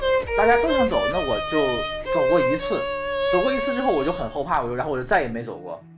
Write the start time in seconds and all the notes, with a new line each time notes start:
0.00 C5
0.26 A#4
0.67 C5
0.91 D5
1.13 D#5
2.05 C5
2.59 C#5